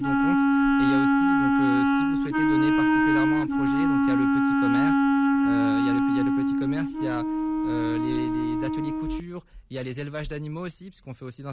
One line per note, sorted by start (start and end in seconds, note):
0.00 2.30 C#4
2.30 3.45 D#4
3.47 6.90 C#4
6.90 9.20 D#4